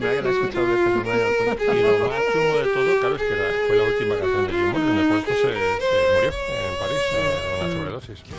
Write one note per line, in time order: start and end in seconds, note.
0.00 0.24 G#4
0.24 0.50 F#4
0.54 1.04 F4
1.04 1.56 A#4
1.58 2.10 G#4
2.10 2.62 A#4
2.62 3.15 G4
3.18 4.22 G#4
4.22 4.48 F#4
4.50 4.74 F4
4.74 5.25 D#4
5.25 5.52 G#4
5.54 5.79 A#4
5.79 6.31 C5
6.31 7.89 C#5